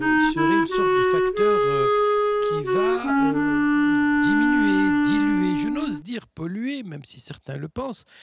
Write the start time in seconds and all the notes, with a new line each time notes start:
0.00 D#4
0.34 E4
0.68 F#4
1.32 G#4
2.63 F#4
3.03 C#4
3.32 D4